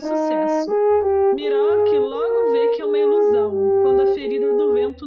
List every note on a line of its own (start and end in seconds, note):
0.02 0.67 D#4
0.67 1.01 G#4
1.01 1.36 G4
1.40 2.10 G#4
2.11 2.79 A#4
2.79 3.48 G#4
3.48 4.18 G4
4.21 4.90 G#4